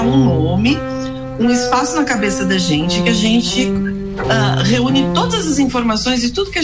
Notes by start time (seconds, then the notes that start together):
0.00 C3
0.71 C4
1.42 B3
2.12 C4
2.80 F3
3.49 G3
4.21 C3
4.89 F3